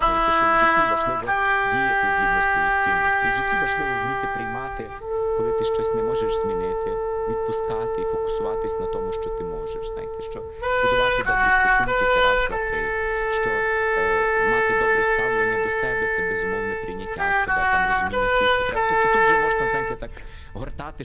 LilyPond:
\new Staff \with { instrumentName = "oboe" } { \time 4/4 \tempo 4 = 96 e'2 g'2~ | g'1 | a'1~ | a'1~ |
a'4 b'4 fis'4 b'4 | a'1~ | a'2.~ a'8 g'8 | fis'4 b'4 a'2 | }